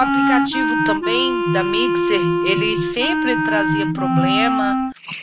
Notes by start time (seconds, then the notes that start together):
0.00 C#4
0.50 D#4
1.00 F4
2.97 D#4
3.93 C4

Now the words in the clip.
aplicativo também da Mixer, ele sempre trazia problema,